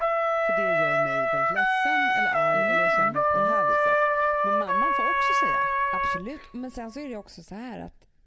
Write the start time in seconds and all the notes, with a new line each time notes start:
0.00 E5
1.55 F#5
2.34 E5
3.14 D5
4.67 C#5